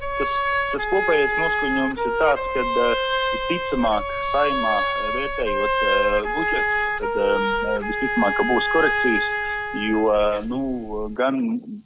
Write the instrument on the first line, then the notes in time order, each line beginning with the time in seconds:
oboe
0.00 C#5
0.77 G#4
1.96 A#4
2.35 C5
3.91 C#5
5.45 C5
6.23 G#4
7.01 A#4
7.81 G#4